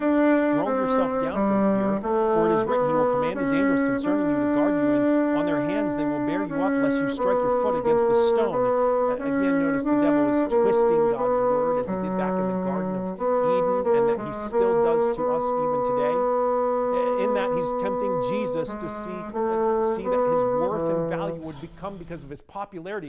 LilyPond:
\new Staff \with { instrumentName = "bassoon" } { \time 4/4 \tempo 4 = 90 d'4 c'4 g4 a4 | b4 cis'4 d'2~ | d'4.~ d'16 cis'4 b4 ais16~ | ais8. b4 cis'4 d'4 ais16~ |
ais8. b4 fis2 b16~ | b8. ais8 gis8 ais4 b4~ b16~ | b1 | gis4 a4 b4 e4 | }